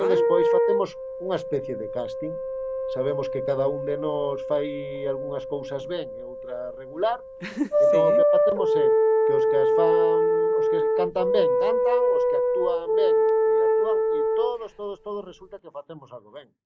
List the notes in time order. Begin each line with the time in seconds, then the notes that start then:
0.00 A#4
0.85 C5
7.71 D5
8.56 A4
11.15 B4
12.85 A4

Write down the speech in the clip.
E despois facemos unha especie de casting. Sabemos que cada un de nós fai algunhas cousas ben e outra regular. Entón sí. o que facemos é que os que as fan, os que cantan ben, cantan, os que actúan ben, eh, actúan e todos, todos, todos resulta que facemos algo ben.